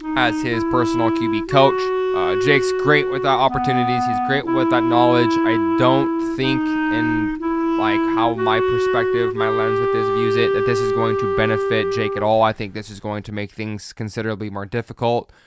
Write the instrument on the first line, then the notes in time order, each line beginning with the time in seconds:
clarinet
0.00 D#4
0.49 E4
1.47 F#4
3.46 B3
4.43 E4
6.39 D#4
7.39 E4
8.34 F#4
9.34 G4